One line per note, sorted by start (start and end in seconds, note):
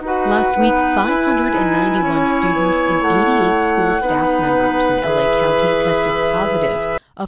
0.00 0.50 D#4
0.00 0.53 F#4
0.00 2.04 B4
0.00 1.03 F#5
0.54 1.04 B3
0.54 1.01 D#4
1.01 4.01 E4
1.01 1.52 E4
1.01 3.02 G#5
1.52 2.00 D#4
2.00 2.50 C#4
2.00 4.01 C#5
2.52 3.00 B3
3.00 4.00 A3
3.00 5.02 F#5
4.00 5.00 B3
4.00 5.02 D#4
4.00 6.98 B4
5.02 6.98 E3
5.02 6.98 G#4
5.02 6.98 E5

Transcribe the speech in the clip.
Last week, 591 students and 88 school staff members in LA County tested positive, a